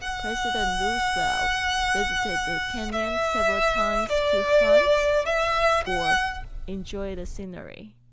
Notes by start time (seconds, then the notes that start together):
0.00 F#5
2.92 E5
4.09 D5
5.25 E5
5.85 F#5